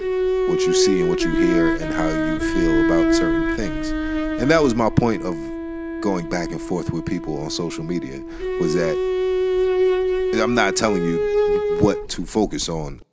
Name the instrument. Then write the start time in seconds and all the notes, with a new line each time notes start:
viola
0.00 F#4
1.19 E4
1.80 D#4
2.39 E4
3.61 D#4
4.79 E4
8.39 F#4
10.82 G#4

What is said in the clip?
what you see and what you hear and how you feel about certain things. And that was my point of going back and forth with people on social media was that I'm not telling you what to focus on.